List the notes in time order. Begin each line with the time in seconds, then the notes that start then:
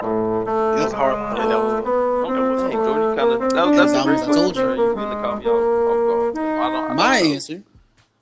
0.01 A2
0.45 A3
0.91 G#3
1.37 A3
1.83 B3
2.26 C4
2.71 A3
3.19 A#3
3.39 C4
3.62 D4
4.04 D#4
4.26 D4
4.55 C4
4.76 A#3
4.95 G#3
5.44 A#3
6.33 D#4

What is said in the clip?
hard. That was a hard line. Yeah, that was- That was dang, hard. Jordan, you kind of that, was- And that's his a great albums, I question, told you. sir. You really caught me off off guard. Though. I don't. I My don't answer,